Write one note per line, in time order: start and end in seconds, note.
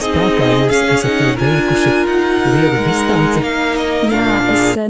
0.00 0.68 C4
0.00 0.69 D#4
0.00 1.35 G#4
0.00 0.69 D#5
0.69 1.03 C#4
0.69 1.38 C#4
0.69 1.02 F5
1.02 1.36 D#4
1.02 1.36 F#5
1.35 2.06 D4
1.35 2.72 F4
1.35 4.41 A#4
1.35 2.06 G#5
2.06 2.74 D#4
2.06 3.42 F#5
2.73 3.42 G#3
2.73 4.10 D#4
3.42 4.10 A#3
3.42 3.76 F5
3.76 4.10 D#5
4.10 4.75 A#2
4.10 4.75 D4
4.10 4.75 F5
4.46 4.75 G#4